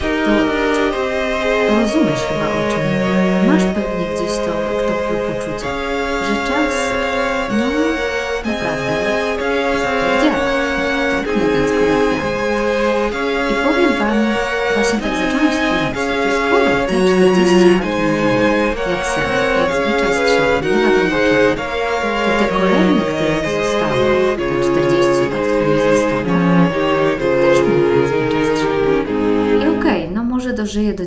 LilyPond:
<<
  \new Staff \with { instrumentName = "violin" } { \time 4/4 \tempo 4 = 64 dis''1~ | dis''2 f''2 | fis''4 gis''4 f''4 fis''4 | gis''2 f''4 fis''4 |
gis''4 f''4 ais''4 gis''4 | fis''4 f''4 fis''4 f''4 | dis''2 cis''4 c''4 | cis''4 c''8 ais'4. gis'4 | }
  \new Staff \with { instrumentName = "violin" } { \time 4/4 ais'4 c''4 cis''2 | c''2 cis''2~ | cis''4 dis''4 cis''2 | gis'4 c''4 cis''2 |
dis''4 cis''2 c''4 | cis''4. b'8 ais'8 c''8 cis''4~ | cis''4 c''4 gis'2~ | gis'8 g'8 gis'4. g'8 dis'4 | }
  \new Staff \with { instrumentName = "viola" } { \time 4/4 g'4. gis'8 ais'2 | gis'1 | ais'4 gis'2 cis'4 | dis'4 gis'2 ais'4 |
dis'4 gis'4 fis'8 f'8 dis'4 | ais'4 gis'4 fis'8 gis'8 ais'4~ | ais'4 gis'8 fis'8 f'4 dis'4 | cis'8 dis'8 f'4 dis'8. cis'16 c'4 | }
  \new Staff \with { instrumentName = "cello" } { \time 4/4 dis'8 d'8 c'4 ais8 gis8 fis4 | gis2 cis'4 c'4 | ais4 c'4 cis'8 c'8 ais4 | c'4 gis4 cis'4 ais4 |
c'4 cis'4 fis4 gis4 | ais8 c'8 cis'4 dis'4 ais8 gis8 | fis8 dis8 gis4 cis4 gis4 | f8 dis8 cis4 dis4 gis,4 | }
>>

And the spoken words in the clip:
to rozumiesz chyba o czym mówię. Masz pewnie gdzieś to, to poczucie, że czas, no naprawdę zapierdziela, tak mówiąc kolokwialnie. I powiem Wam, właśnie tak zaczęłam sobie myśleć, że skoro te 40 lat minęło jak sen, jak z bicza strzelił, nie wiadomo kiedy, to te kolejne, które mi zostało, te 40 lat, które mi zostało, też minie jak z bicza strzelił. I okej, okay, no może dożyję do